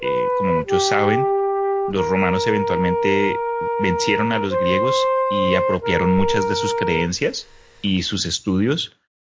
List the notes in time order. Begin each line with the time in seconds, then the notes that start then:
0.00 B4
0.64 G4
1.94 A#4
4.49 C5
5.81 A#4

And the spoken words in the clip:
Como muchos saben, los romanos eventualmente vencieron a los griegos y apropiaron muchas de sus creencias y sus estudios,